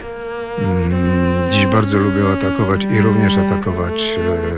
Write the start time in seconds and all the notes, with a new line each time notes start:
0.00 A#3
0.90 C4
1.81 C#4
2.71 G3
3.63 A3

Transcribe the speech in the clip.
mm, dziś bardzo lubią atakować i również atakować